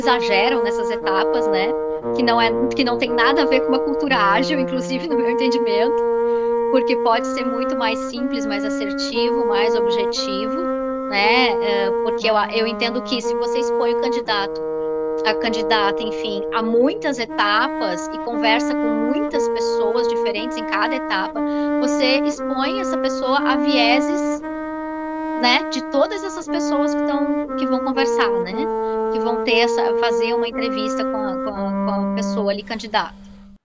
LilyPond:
\new Staff \with { instrumentName = "bassoon" } { \time 4/4 \tempo 4 = 59 ais4 dis4 ais,4 dis4 | f4 ais2 c'4 | cis'4 ais4 c'4 ais4 | gis4 ais4 dis2~ |
dis4 dis'4 d'4 ais4 | dis'4 d'4 c'4 d'4 | dis'2 d'4 c'8 ais8 | a4 ais4 c'4 g4 | }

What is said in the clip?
exageram nessas etapas, né? Que não, é, que não tem nada a ver com uma cultura ágil, inclusive no meu entendimento, porque pode ser muito mais simples, mais assertivo, mais objetivo, né? É, porque eu, eu entendo que se você expõe o candidato a candidata, enfim, a muitas etapas e conversa com muitas pessoas diferentes em cada etapa, você expõe essa pessoa a vieses, né, de todas essas pessoas que estão, que vão conversar, né, que vão ter essa, fazer uma entrevista com a, com a, com a pessoa ali candidata.